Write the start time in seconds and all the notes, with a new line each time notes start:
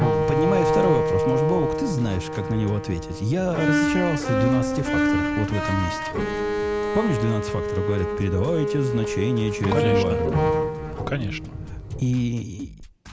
0.00 D#3
3.57 D4
4.23 C4
4.84 D4
5.50 D#4
6.16 G#3
9.68 A#3
10.33 D#3